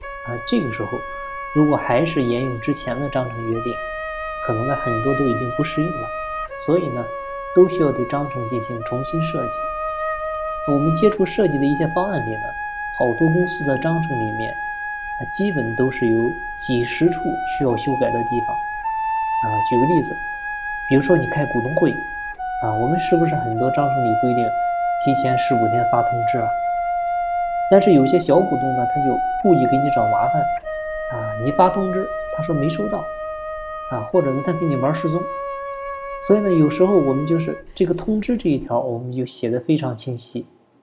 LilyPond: \new Staff \with { instrumentName = "flute" } { \time 4/4 \tempo 4 = 51 cis''2. dis''4~ | dis''4. cis''2 dis''8~ | dis''4. gis''2~ gis''8~ | gis''2~ gis''8 fis''8 gis''4 |
a''4 gis''2 fis''4 | f''1 | fis''4 f''4 dis''2~ | dis''4 cis''2. | }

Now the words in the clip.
啊，这个时候，如果还是沿用之前的章程约定，可能呢很多都已经不适用了，所以呢，都需要对章程进行重新设计。我们接触设计的一些方案里呢，好多公司的章程里面，啊，基本都是有几十处需要修改的地方，啊，举个例子，比如说你开股东会，啊，我们是不是很多章程里规定提前十五天发通知啊？但是有些小股东呢，他就故意给你找麻烦，啊，你发通知，他说没收到，啊，或者呢，他给你玩失踪，所以呢，有时候我们就是这个通知这一条，我们就写的非常清晰。